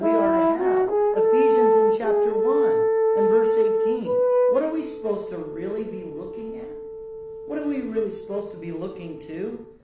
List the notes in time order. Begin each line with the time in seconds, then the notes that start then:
0.01 E4
0.58 F#4
0.88 G#4
1.14 A4
2.02 G#4
2.30 A4
4.04 B4
4.62 A4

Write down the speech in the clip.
we are to have. Ephesians in chapter 1 and verse 18. What are we supposed to really be looking at? What are we really supposed to be looking to?